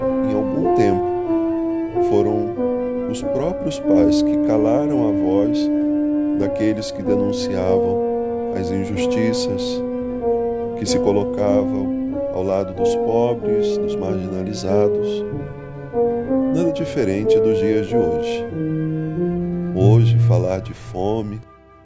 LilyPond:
\new Staff \with { instrumentName = "tuba" } { \time 4/4 \tempo 4 = 94 c'4 f'4 e'4 f'4 | b4 cis'4 d'2~ | d'2 cis'4 b4 | ais2 b2 |
ais4 b4 c'4 cis'4 | ais4 gis4 fis4 gis4 | cis4 ais8 c'8 cis'4 a4 | ais4 dis4 f4 ais,4 | }